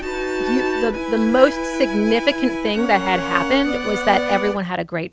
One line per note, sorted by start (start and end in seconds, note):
0.00 0.91 D#4
0.00 0.91 F#4
0.00 2.77 B4
0.00 0.93 A5
0.93 2.74 E4
0.93 2.73 G#5
2.73 3.65 A#3
2.73 3.64 C#4
2.73 3.66 C#5
2.73 4.55 F#5
3.64 4.55 B3
3.64 4.56 B3
3.64 4.57 D5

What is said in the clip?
you the the most significant thing that had happened was that everyone had a great